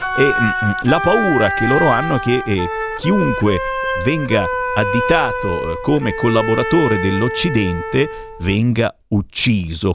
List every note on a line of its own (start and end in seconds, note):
0.00 0.85 F#4
0.86 2.56 G4
2.56 2.99 A4
3.02 3.44 B4
3.44 4.29 C5
4.29 6.00 B4
6.00 8.57 A4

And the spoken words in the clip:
E mh, mm, mm, la paura che loro hanno è che eh, chiunque venga additato eh, come collaboratore dell'Occidente venga ucciso.